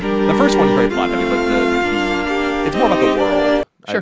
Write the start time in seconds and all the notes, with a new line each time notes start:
0.00 G3 D4 G4 A#4
0.89 A3 C4 F4 F5
1.82 A#3 D4
2.28 G4
2.72 C4 D#4 D#5
3.17 A#3 D4 D5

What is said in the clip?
the first one is very plot heavy, but the the it's more about the world, I Sure.